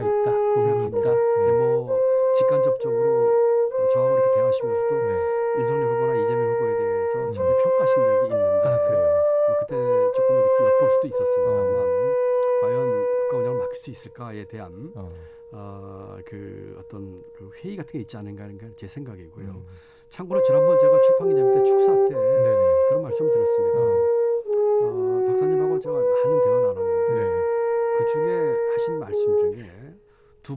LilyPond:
\new Staff \with { instrumentName = "horn" } { \time 4/4 \tempo 4 = 65 gis'4 ais'4 c''4 ais'4 | c''4 ais'2. | c''4 d''4. b'8 c''4 | b'2. ais'4~ |
ais'1~ | ais'2 c''4 g'4 | c''4 ais'4. gis'8 fis'4 | b'4 ais'2~ ais'8 gis'8 | }